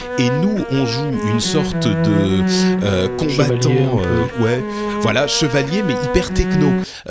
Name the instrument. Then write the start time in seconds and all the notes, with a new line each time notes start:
cello
0.00 B3
0.58 A#3
1.13 G#3
1.44 F#3
1.71 E3
2.28 F#3
2.82 B2
4.01 B3
4.29 A#3
4.57 G#3
5.15 A#3
5.68 B3
6.28 F#3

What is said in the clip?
et nous on joue une sorte de combattant, ouais, voilà, chevalier mais hyper techno,